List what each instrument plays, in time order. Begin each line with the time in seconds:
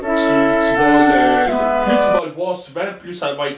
0.00 bassoon C#4, clarinet E4, oboe A4, flute E5
0.75 bassoon D4, clarinet D4, flute F#5
1.46 bassoon G#3, clarinet B3, oboe B4, flute E5
1.85 flute D5